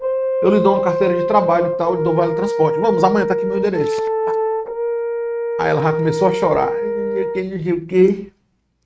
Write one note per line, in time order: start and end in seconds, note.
0.00 1.85 C5
1.85 3.72 A#4
3.72 4.66 A4
4.66 7.47 A#4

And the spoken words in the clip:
Eu lhe dou uma carteira de trabalho e tal, eu lhe dou vale transporte. Vamos, amanhã tá aqui meu endereço. Aí ela já começou a chorar. O que, que.